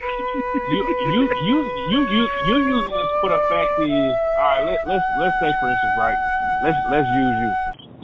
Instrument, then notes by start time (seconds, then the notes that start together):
flute
0.00 B4
1.91 C#5
2.90 D5
3.88 E5
4.84 F#5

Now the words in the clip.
you you you you you you using this for the fact is all right. Let, let's let's say for instance, right? Let's let's use you,